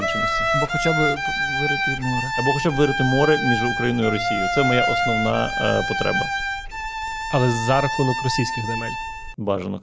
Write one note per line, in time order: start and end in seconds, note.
0.00 0.67 E5
0.68 1.16 F5
1.16 1.99 G5
2.01 2.68 A5
2.68 4.01 G5
4.01 5.33 F5
5.33 6.66 G5
6.71 9.34 A5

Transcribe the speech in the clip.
інше місце. Бо хоча б вирити море. Або хоча б вирити море між Україною і Росією. Це моя основна е, потреба. Але за рахунок російських земель. Бажано,